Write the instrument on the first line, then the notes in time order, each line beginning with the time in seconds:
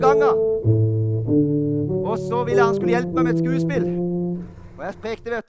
tuba
0.00 A3
0.64 A2
1.26 D3
1.88 F#3
2.50 G3
2.82 F3
3.12 E3
3.75 F3